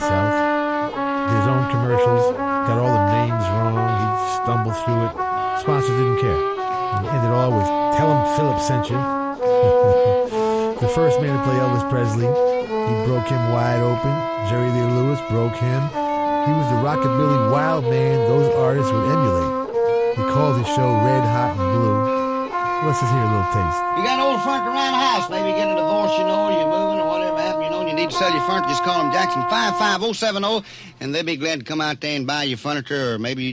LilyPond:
\new Staff \with { instrumentName = "trombone" } { \time 4/4 \tempo 4 = 64 d'4 cis'4 b8 cis'8 d'8 e'8 | fis'4 e'8 fis'8 g'4 fis'8 e'8 | d'4. cis'8 b4 a8 b8 | cis'4 b8 a8 e'2~ |
e'4 d'4 c'4 ais4 | c'4 ais8 c'8 d'4 c'4 | f'2. dis'4~ | dis'2 f'2 | }